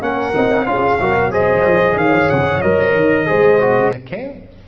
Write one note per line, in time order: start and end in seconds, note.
0.00 0.33 A#3
0.00 0.33 C#4
0.00 0.66 A#4
0.00 0.66 F#5
0.33 0.66 C4
0.33 0.65 D#4
0.65 0.99 C#4
0.65 0.98 F4
0.65 1.01 G#4
0.65 1.31 F5
0.99 1.65 F#3
0.99 1.31 F#4
0.99 1.31 A#4
1.31 2.61 G#4
1.31 1.96 C5
1.31 1.98 D#5
1.66 1.95 F3
1.95 2.28 D#3
1.95 3.27 C#5
1.95 2.29 F5
2.29 2.63 C#3
2.29 2.61 F#5
2.61 2.95 F#3
2.61 3.26 A#4
2.61 3.91 D#5
2.95 3.27 D#3
3.26 3.93 G#3
3.26 3.59 G#4
3.26 3.92 C5
3.60 3.92 F#4